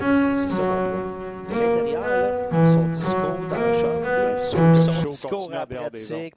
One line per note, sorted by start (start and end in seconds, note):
0.00 0.50 C#4
0.50 1.51 F#3
1.51 2.02 A#3
2.02 2.51 B3
2.51 3.02 E3
3.03 3.54 F#3
3.55 4.03 A#3
4.03 4.54 B3
4.55 5.04 E3